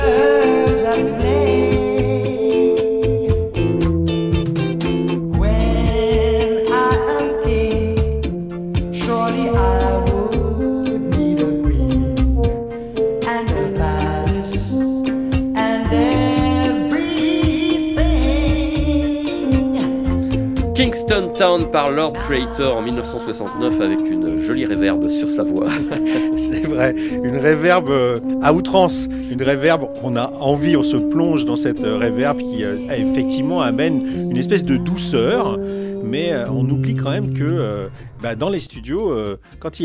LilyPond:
\new Staff \with { instrumentName = "tuba" } { \time 4/4 \tempo 4 = 51 a4 gis4 a4 e4~ | e4 a2 f4 | ais4 c'8 d'8 c'8 ais8 a8 g8~ | g8 c'4 d'4 dis'4. |
d'8 c'4 ais2~ ais8 | dis'4 d'4 dis'4 b4 | c'4 cis'4 d'4 b4 | c'4 f4 g4 c4 | }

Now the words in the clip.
Town par Lord Creator en 1969 avec une jolie réverbe sur sa voix. C'est vrai, une réverbe euh, à outrance, une réverbe, on a envie, on se plonge dans cette euh, réverbe qui euh, effectivement amène une espèce de douceur, mais euh, on oublie quand même que euh, bah, dans les studios, euh, quand il